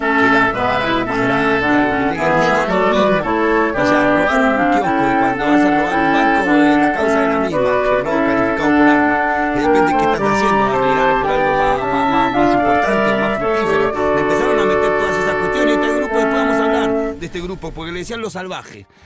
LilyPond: <<
  \new Staff \with { instrumentName = "flute" } { \time 4/4 \tempo 4 = 112 e''2. fis''4 | e''4 d''4 cis''4 d''4 | e''8 f''8 g''4 fis''4 g''4 | fis''4 e''4 d''4 e''4 |
fis''2 g''4 ais''4 | a''4 g''4 a''4 f''4 | e''4. d''2~ d''8~ | d''2 e''2 | }
  \new Staff \with { instrumentName = "oboe" } { \time 4/4 a'4 b'4 a'2 | gis'4 a'8 b'8 a'4 g'4~ | g'4 a'2.~ | a'2 b'4 a'4~ |
a'2 ais'8 c''8 d''4 | c''4 d''4 e''4. d''8~ | d''4 cis''4 a'2~ | a'1 | }
  \new Staff \with { instrumentName = "clarinet" } { \time 4/4 cis'4 b8 e'8 cis'4 d'8 cis'8 | b4 fis'4 e'4 d'4 | c'8 d'8 e'4 d'4 e'4 | d'4 cis'4 fis'4 e'4 |
d'2. g'4~ | g'2~ g'8 e'8 f'8 a'8 | ais'4 a'8 g'8 fis'2~ | fis'2 cis'2 | }
  \new Staff \with { instrumentName = "bassoon" } { \time 4/4 a4 gis4 a4 d4 | e4 fis8 g8 a4 b4 | c'4 cis'4 d'4 cis'4 | d'4 a4 b4 cis'4 |
d'2 ais8 a8 g4 | c'4 b4 cis'4 d'4 | g4 a4 d2~ | d4 d'4 a2 | }
>>